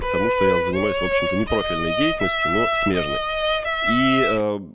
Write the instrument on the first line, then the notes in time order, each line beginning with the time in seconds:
violin
0.01 B4
0.73 C#5
1.46 D#5
2.19 E5
2.93 D#5
3.64 E5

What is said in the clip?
к тому, что я занимаюсь, в общем-то, не профильной деятельностью, но смежной. И э,